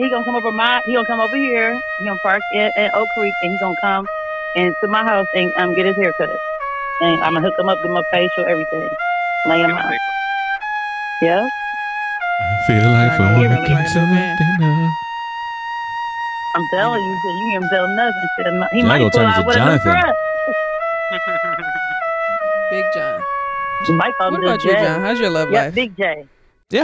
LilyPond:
\new Staff \with { instrumentName = "trumpet" } { \time 4/4 \tempo 4 = 75 dis''2. f''4~ | f''4 dis''2.~ | dis''16 cis''4 dis''2 f''8.~ | f''16 g''4 gis''2 f''8.~ |
f''8. fis''8 gis''4 ais''4.~ ais''16~ | ais''2 fis''4 e''4~ | e''4 dis''4 e''4 fis''8 e''8 | dis''4 cis''2 b'4 | }